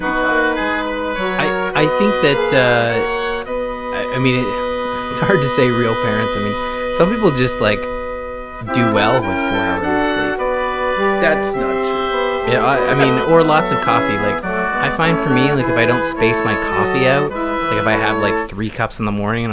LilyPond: <<
  \new Staff \with { instrumentName = "oboe" } { \time 4/4 \tempo 4 = 104 b'2 cis''4 dis''4 | f''4 fis''4 dis''2~ | dis''1~ | dis''2. e''8 fis''8 |
g''4 fis''4 d''2 | e''2 dis''4 e''4~ | e''4 d''4 cis''4 b'4 | cis''4 dis''4 e''4 cis''4 | }
  \new Staff \with { instrumentName = "oboe" } { \time 4/4 fis'4 gis'8 b'4 ais'8 b'4~ | b'4 cis''4 b'2~ | b'1~ | b'2. g'8 a'8 |
ais'8 a'4. b'2 | c''2 b'4. a'8 | gis'4 fis'4 e'8 fis'8 gis'4 | a'2 b'4. a'8 | }
  \new Staff \with { instrumentName = "saxophone" } { \time 4/4 dis'2 fis'2 | gis'4 fis'2.~ | fis'1~ | fis'2. e'4~ |
e'4 fis'2 g'4~ | g'2 fis'4 b4 | cis'8 b8 a8 b8 cis'8 d'8 e'4~ | e'4 fis'4 e'2 | }
  \new Staff \with { instrumentName = "bassoon" } { \time 4/4 b8 ais8 gis4 fis4 b4 | ais8 gis8 ais4 b2~ | b1~ | b2. c'4 |
cis'4 d'4 b4 g4 | c'4 b8 a8 b8 a8 gis8 fis8 | e4 fis8 gis8 a4 e4 | a8 gis8 fis4 gis8 e8 a4 | }
>>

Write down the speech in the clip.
be tired. I I think that uh I, I mean it, it's hard to say real parents. I mean, some people just like do well with 4 hours of sleep. That's not true. Yeah, I, I mean, or lots of coffee. Like I find for me, like if I don't space my coffee out, like if I have like three cups in the morning and